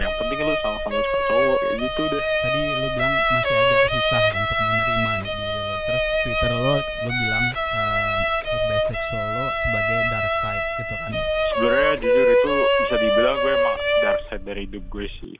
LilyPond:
\new Staff \with { instrumentName = "violin" } { \time 4/4 \tempo 4 = 135 dis''2 cis''2 | dis''2~ dis''8. e''4 cis''16~ | cis''8. dis''4 e''2 dis''16~ | dis''1 |
fis''4 e''2 dis''4 | e''1~ | e''4 dis''4 cis''4 b'4 | cis''4 d''4 cis''4 d''4 | }